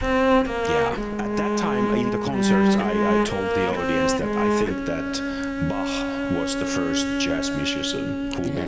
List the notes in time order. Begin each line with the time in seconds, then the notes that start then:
0.01 C4
0.45 A#3
0.96 G#3
2.32 G3
2.81 G#3
3.27 A#3
3.75 C4
4.20 G#3
4.69 C#4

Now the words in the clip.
Yeah, at that time in the concerts, I, I told the audience that I think that Bach was the first jazz musician who yeah.